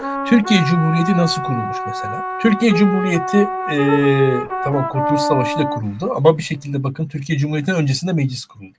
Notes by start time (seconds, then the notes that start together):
0.00 C#4
0.44 F#4
2.69 G#4
3.13 F#4
3.77 G#4
3.88 A4
4.01 G#4
4.49 F#4
4.72 E4
4.93 D4